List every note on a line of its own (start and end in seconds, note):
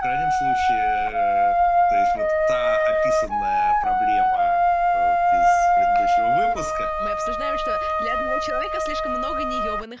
0.00 1.09 F#5
1.12 2.16 F5
2.16 3.25 D#5
3.29 3.83 G#5
3.83 4.36 F#5
4.36 6.55 F5
6.55 9.82 D#5